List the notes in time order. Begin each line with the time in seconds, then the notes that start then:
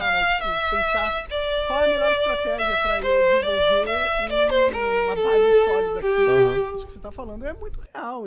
0.00 F5
0.40 E5
1.30 D5
2.58 E5
3.02 C5
3.42 D5
3.86 E5
4.29 D5
4.49 C5
4.73 A#4
5.15 A4
6.00 G4